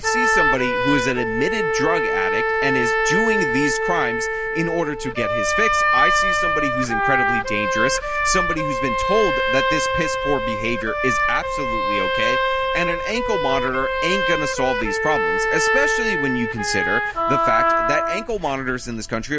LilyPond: \new Staff \with { instrumentName = "oboe" } { \time 4/4 \tempo 4 = 105 a'4 b'4 a'2~ | a'1~ | a'4 d''2. | g'4 c''4 d''4 c''4~ |
c''2. d''4 | c''2. b'4 | c''4. b'8 a'2~ | a'4 gis'4 e'2 | }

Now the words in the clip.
see somebody who is an admitted drug addict and is doing these crimes in order to get his fix, I see somebody who's incredibly dangerous, somebody who's been told that this piss poor behavior is absolutely okay, and an ankle monitor ain't gonna solve these problems, especially when you consider the fact that ankle monitors in this country